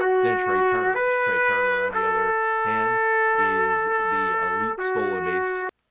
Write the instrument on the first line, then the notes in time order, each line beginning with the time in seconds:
trumpet
0.00 F#4
0.94 B4
1.94 A4
4.78 F#4